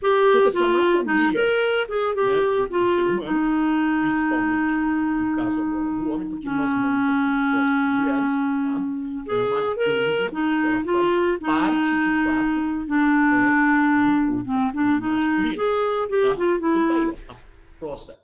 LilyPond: \new Staff \with { instrumentName = "clarinet" } { \time 4/4 \tempo 4 = 112 g'4 f'4 dis'8 ais'4 gis'8 | g'4 f'4 dis'2~ | dis'1 | cis'1~ |
cis'4~ cis'16 gis'4 ais'4 dis'8.~ | dis'16 f'4 dis'2~ dis'8. | d'2. c'8 d'8 | dis'4 gis'4 g'8 f'8 e'4 | }